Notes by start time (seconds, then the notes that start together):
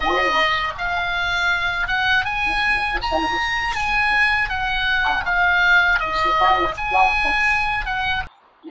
0.00 D#5
0.78 F5
1.87 F#5
2.24 G#5
3.02 A#5
3.75 G#5
4.49 F#5
5.25 F5
5.99 D#5
6.77 G#5
7.85 F#5